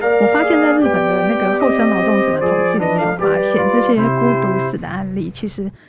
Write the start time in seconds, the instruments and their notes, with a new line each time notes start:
0.00 tuba A#3, trombone A#4, horn D5, trumpet F5
0.40 trombone G#4
0.80 tuba B3, trombone G4, trumpet G5
1.60 tuba C4, trumpet D#5
2.00 horn C5
2.40 tuba F3, trombone G#4, trumpet D5
2.77 trombone D4, horn B4, trumpet D#5
2.98 horn A4, trumpet F5
3.18 tuba G3, trombone G4, horn B4, trumpet D5
3.57 trombone F4
3.96 tuba C3, trombone E4, horn G4, trumpet C5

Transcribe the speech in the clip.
我发现，在日本的那个厚生劳动省的统计里面有发现，这些孤独死的案例，其实